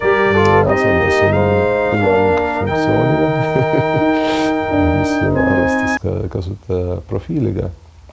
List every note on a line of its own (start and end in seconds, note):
0.00 0.66 G3
0.00 0.34 G4
0.00 0.33 A#4
0.00 0.65 D5
0.33 0.65 F4
0.33 0.65 A4
0.65 0.99 C4
0.65 1.99 D#4
0.65 1.32 G4
0.65 1.32 D#5
0.99 1.30 A#3
1.30 1.97 G#3
1.30 1.99 C5
1.30 2.65 F5
2.00 2.68 A#3
2.00 2.67 D4
2.00 5.31 A#4
2.66 3.97 D#3
2.66 5.97 D#4
2.66 5.33 G5
3.97 4.64 D#4
4.71 5.33 D4
5.31 5.97 C4
5.31 5.97 C5
5.31 5.97 G#5